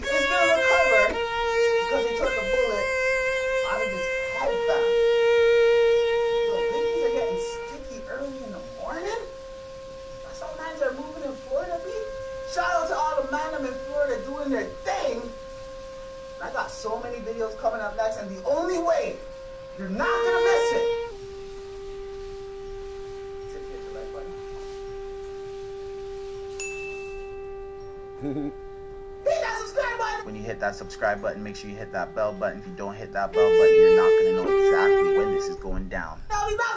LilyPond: \new Staff \with { instrumentName = "violin" } { \time 4/4 \tempo 4 = 54 cis''8 c''8 ais'4 c''2 | ais'2. c''4~ | c''1~ | c''1~ |
c''2 ais'4 g'4~ | g'1~ | g'1~ | g'2 a'4 g'4 | }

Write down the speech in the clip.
is gonna recover because he took the bullet out of his head. Yo, blickies are getting sticky early in the morning? That's how mans are moving in Florida, B. Shout out to all the man in Florida doing their thing. And I got so many videos coming up next, and the only way you're not gonna miss it is if you hit the like button. When you hit that subscribe button, make sure you hit that bell button. If you don't hit that bell button, you're not gonna know exactly when this is going down. Now we about